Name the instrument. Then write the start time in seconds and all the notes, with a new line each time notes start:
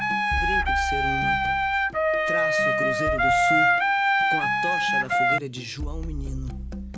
trumpet
0.00 G#5
0.65 G5
1.93 D#5
3.18 F5
3.80 G5
4.40 G#5
5.09 F5